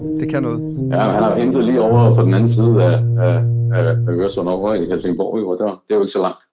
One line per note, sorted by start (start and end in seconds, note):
0.00 0.75 D#3
0.75 1.13 C3
1.14 1.89 F3
1.89 4.17 A#2